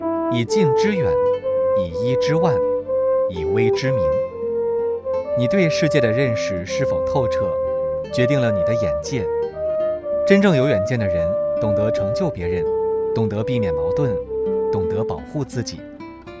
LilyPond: \new Staff \with { instrumentName = "horn" } { \time 4/4 \tempo 4 = 126 e'4 a'4 b'4 c''4 | b'2 c''4 g'4 | c''4 ais'4. c''8 d''4~ | d''2 c''2~ |
c''4 d''2 ais'4 | dis''4 d''4 dis''4 d''4~ | d''2 a'2 | b'2 a'2 | }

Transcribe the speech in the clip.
：“以近之远，以一之万，以微之名。”你对世界的认识是否透彻，决定了你的眼界。真正有远见的人，懂得成就别人，懂得避免矛盾。懂得保护自己，